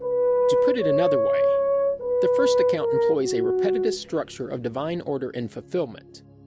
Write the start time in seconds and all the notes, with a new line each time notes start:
0.00 B4
0.77 C#5
1.99 B4
2.79 A#4
3.19 F#4